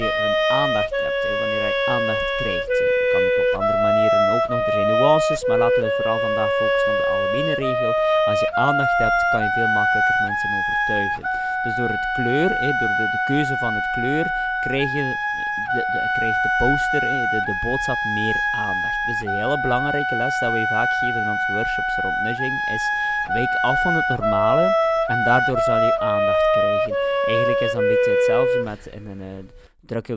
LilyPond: \new Staff \with { instrumentName = "clarinet" } { \time 4/4 \tempo 4 = 67 dis''4 cis''2 b'4 | e''4 dis''4 b'8 cis''4.~ | cis''8 dis''4 f''4 fis''4 gis''8~ | gis''8 fis''2.~ fis''8~ |
fis''8 gis''4 fis''2 gis''8~ | gis''4. fis''2~ fis''8~ | fis''4 gis''4 fis''4 e''4 | fis''8 e''8 dis''4 cis''4 b'4 | }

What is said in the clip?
je hun aandacht hebt, hè, wanneer je aandacht krijgt. Je kan het op andere manieren ook nog, er zijn nuances, maar laten we vooral vandaag focussen op de algemene regel. Als je aandacht hebt, kan je veel makkelijker mensen overtuigen. Dus door het kleur, hè, door de, de, keuze van het kleur, krijg je de, de, krijgt de poster, hè, de, de boodschap, meer aandacht. Dus een hele belangrijke les dat wij vaak geven in onze workshops rond nudging is, wijk af van het normale en daardoor zal je aandacht krijgen. Eigenlijk is dat een beetje hetzelfde met in een uh, drukke